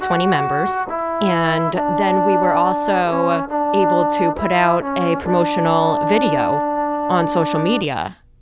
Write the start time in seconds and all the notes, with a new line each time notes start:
0.00 F#4
0.89 E4
1.74 D4
3.10 C#4
3.49 D4
4.38 E4
4.80 C#4
5.25 D4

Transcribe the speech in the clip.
20 members. And then we were also able to put out a promotional video on social media